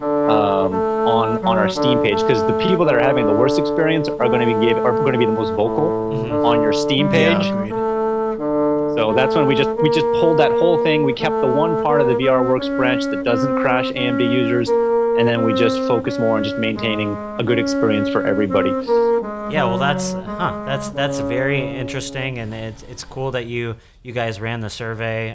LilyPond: \new Staff \with { instrumentName = "bassoon" } { \time 4/4 \tempo 4 = 86 d4 a4 fis8 d8 a4 | d2 a2 | a,4 d4 g4 a4 | d4 a4 ais2 |
a4 ais8 c'8 cis'4 c'4 | cis'4 ais4 c'4 cis'4 | gis4 cis'4. c'8 ais8 gis8 | fis4 gis4 cis2 | }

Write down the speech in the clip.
um, on on our Steam page because the people that are having the worst experience are going to be give, are going to be the most vocal mm-hmm. on your Steam page. Yeah, agreed. So that's when we just we just pulled that whole thing. We kept the one part of the VR Works branch that doesn't crash AMD users, and then we just focus more on just maintaining a good experience for everybody. Yeah, well, that's huh. That's that's very interesting, and it's it's cool that you you guys ran the survey.